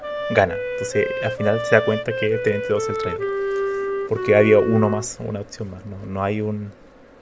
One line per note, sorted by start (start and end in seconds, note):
0.00 0.46 D5
0.46 0.90 B4
0.90 1.36 C5
1.37 2.05 D5
2.06 2.29 C5
2.29 2.73 B4
2.73 3.18 A4
3.18 4.09 G4
4.13 5.04 F#4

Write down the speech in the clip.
gana. Entonces, al final se da cuenta que el teniente 2 es el traidor. Porque había uno más, una opción más. No, no hay un.